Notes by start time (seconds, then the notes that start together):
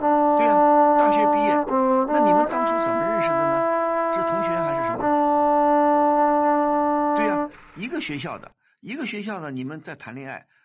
0.00 D4
1.69 C4
2.06 D4
2.48 E4
5.00 D4